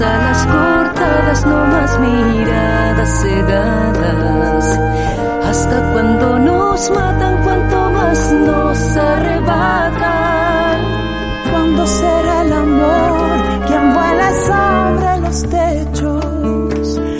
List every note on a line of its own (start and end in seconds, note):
0.00 0.45 G#3
0.00 0.93 C4
0.00 0.47 D#4
0.00 0.94 G#4
0.45 0.92 F3
0.45 0.93 F4
0.93 1.39 E3
0.93 1.40 C#4
0.93 1.41 G4
0.93 1.39 A#4
1.39 1.86 F3
1.39 1.88 C4
1.39 2.11 F4
1.39 1.86 G#4
1.87 2.31 A#3
1.87 2.35 C#4
1.87 2.33 C#5
2.11 2.34 G4
2.31 3.25 G#3
2.31 5.14 D#4
2.31 3.30 G#4
2.31 3.27 C5
3.28 4.21 G3
3.28 9.83 A#4
3.28 4.22 D#5
4.21 5.14 D#3
4.21 5.16 G5
5.14 7.02 A#3
5.14 7.01 D4
5.14 7.02 F5
7.02 7.96 D#4
7.02 11.71 D#4
7.02 9.37 G5
7.96 8.90 D#3
8.91 9.38 D#4
9.38 9.82 G3
9.38 9.83 A#5
9.82 12.64 G#3
9.82 12.64 C5
9.82 11.71 G#5
11.71 14.28 G#4
11.71 12.67 D#5
12.65 13.12 C#4
12.65 13.12 C#5
12.65 12.86 F5
12.86 13.09 F#5
13.12 13.59 C4
13.12 13.59 D#5
13.12 13.58 G#5
13.59 14.06 C#4
13.59 14.53 C#5
13.59 14.06 F5
14.07 14.54 A#3
14.07 14.54 C#5
14.30 14.77 F#4
14.53 15.01 G#3
14.53 15.00 C5
14.53 15.01 D#5
14.79 15.02 F4